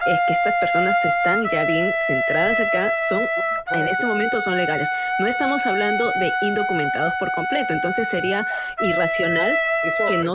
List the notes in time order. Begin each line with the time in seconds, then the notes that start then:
0.00 F5
1.44 E5
3.66 F#5
8.77 E5